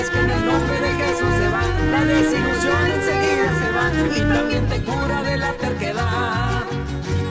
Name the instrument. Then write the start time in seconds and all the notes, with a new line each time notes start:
cello
0.00 F4
0.31 E4
0.59 F4
1.74 D#4
2.33 F4
2.89 G4
3.48 F4
3.90 D#4
4.07 D4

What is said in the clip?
es que en el nombre de Jesús se va. La desilusión enseguida se va y también te cura de la terquedad.